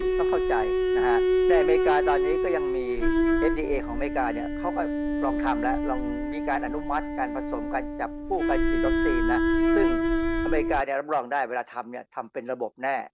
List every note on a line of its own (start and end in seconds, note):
0.00 2.98 F#4
2.99 3.59 E4
3.59 8.38 D4
8.38 10.78 E4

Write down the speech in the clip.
ต้องเข้าใจนะฮะในอเมริกาตอนนี้ก็ยังมี FDA ของอเมริกาเนี่ยเขาก็ ลองทำแล้วลองมีการอนุมัติการผสมการจับคู่การฉีดวัคซีนนะซึ่งอเมริกาเนี่ยรับรองได้เวลาทำเนี่ยทำเป็นระบบแน่